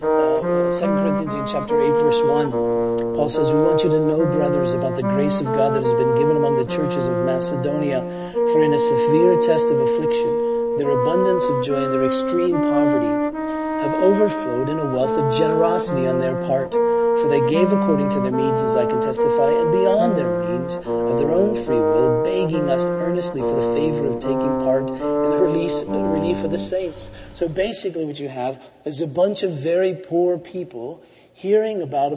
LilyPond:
\new Staff \with { instrumentName = "bassoon" } { \time 4/4 \tempo 4 = 72 dis8 f8 g8 gis8 ais4 ais,4 | dis4 f4 g8 a8 ais4 | f2 ais2~ | ais4 b4 c'4 d'4 |
dis'2 a4 f4 | ais4 g4 a4 ais4 | f4 ais,4 dis4 f4 | ais,4 c4 d4 g,4 | }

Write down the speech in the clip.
uh, 2 Corinthians in chapter 8, verse 1. Paul says, We want you to know, brothers, about the grace of God that has been given among the churches of Macedonia. For in a severe test of affliction, their abundance of joy and their extreme poverty have overflowed in a wealth of generosity on their part. For they gave according to their means, as I can testify, and beyond their means of their own free will, begging us earnestly for the favor of taking part in the release, relief of the saints. So basically, what you have is a bunch of very poor people hearing about a